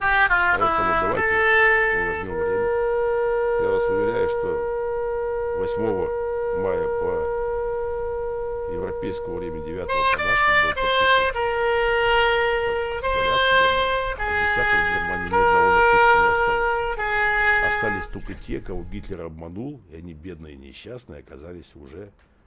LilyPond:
\new Staff \with { instrumentName = "oboe" } { \time 4/4 \tempo 4 = 106 g'8 f'8 e'4 a'2 | ais'1~ | ais'1~ | ais'1~ |
ais'4. c''8 d''4 c''4 | ais'2. c''4~ | c''4 gis'2 ais'4~ | ais'2 gis'2 | }